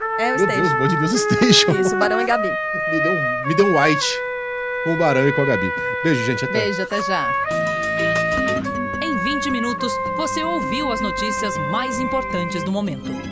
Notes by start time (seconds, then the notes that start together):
0.00 A4
1.13 G#4
1.70 F#4
2.29 D#5
3.44 C#5
4.01 B4
6.90 C#5
7.44 D#5
8.64 C#5
9.79 C5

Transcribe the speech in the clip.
É o Meu Station. Deus, Band News Station. Isso, Barão e Gabi. me deu um, me deu um white com o Barão e com a Gabi. Beijo, gente, até. Beijo, até já. Em 20 minutos, você ouviu as notícias mais importantes do momento.